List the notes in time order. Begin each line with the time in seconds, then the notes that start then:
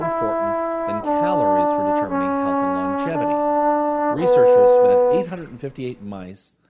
0.00 E4
1.03 D4
2.07 C#4
3.12 D4
4.20 B3